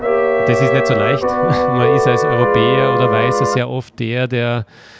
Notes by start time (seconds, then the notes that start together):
0.00 A#3 G4 C#5 E5
1.20 B3 F#4 B4 D5
1.79 A3
2.38 G#3 F4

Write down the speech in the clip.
das ist nicht so leicht. Man ist als Europäer oder Weißer sehr oft der, der,